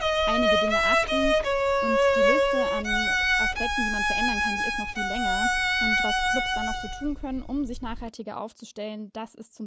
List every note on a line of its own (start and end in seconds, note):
0.00 0.69 D#5
0.69 1.05 E5
1.07 1.43 D#5
1.43 2.84 C#5
2.84 3.55 F#5
3.55 4.95 G#5
4.95 7.07 F#5